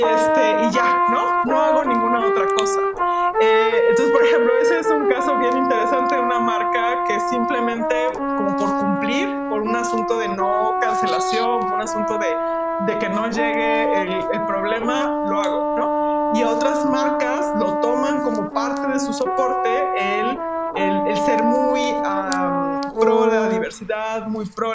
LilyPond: \new Staff \with { instrumentName = "trombone" } { \time 4/4 \tempo 4 = 81 dis'4 f'4 dis'8 f'8 g'4 | f'8 a'8 ais'4. a'16 g'16 f'4~ | f'2~ f'8 dis'8 cis'4~ | cis'4 f'4 fis'2 |
e'2 d'4 e'4 | d'1~ | d'4 cis'4 fis'4. e'8 | d'2 cis'4 a4 | }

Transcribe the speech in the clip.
este, y ya, ¿no? No hago ninguna otra cosa. Eh, entonces, por ejemplo, ese es un caso bien interesante de una marca que simplemente, como por cumplir, por un asunto de no cancelación, por un asunto de de que no llegue el, problema, lo hago, ¿no? Y otras marcas lo toman como parte de su soporte el, el, ser muy pro la diversidad, muy pro